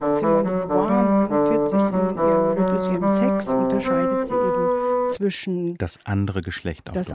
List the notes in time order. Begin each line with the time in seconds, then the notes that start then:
0.00 D3
0.21 E3
0.43 F#3
0.68 D3
0.87 G3
1.29 D3
1.70 G3
1.91 F#3
2.16 E3
2.55 F#3
3.00 G3
3.45 C3
3.83 C4
4.29 B3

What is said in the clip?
Simone de Beauvoir 49 in ihrem Le Deuxième Sex unterscheidet sie eben zwischen das andere Geschlecht auf das Deutsch.